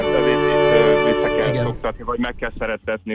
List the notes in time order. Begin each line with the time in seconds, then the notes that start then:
0.00 D3 F#4 A4 D5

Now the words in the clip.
ez, ez itt, vissza kell Igen. szoktatni, vagy meg kell szeretetni